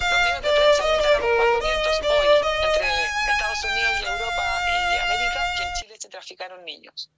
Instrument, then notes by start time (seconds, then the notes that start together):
violin
0.00 F5
0.43 D5
0.80 D#5
1.00 D5
1.21 A#4
1.60 D#5
2.02 D5
2.42 D#5
2.82 G#5
3.62 G5
4.05 F5